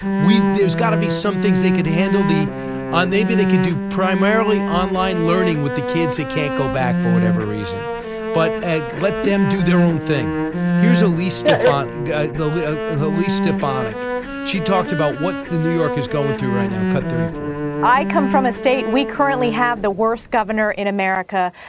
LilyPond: \new Staff \with { instrumentName = "cello" } { \time 4/4 \tempo 4 = 97 g4 e4 fis4 g4 | c4 fis4 g2 | a4 b4 c'4 f4 | ais4 a4 ais8 a8 g8 f8 |
dis4 f4 ais,2 | ais8 a8 g4 a8 b8 cis'8 a8 | d'8 cis'8 b4 a8 g8 fis8 e8 | d4 g4 a4 d4 | }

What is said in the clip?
We there's got to be some things they could handle. The on maybe they could do primarily online learning with the kids that can't go back for whatever reason, but uh, let them do their own thing. Here's Elise Stefan, uh, the, uh, Elise Stefanik. She talked about what the New York is going through right now. Cut 34. I come from a state, we currently have the worst governor in America.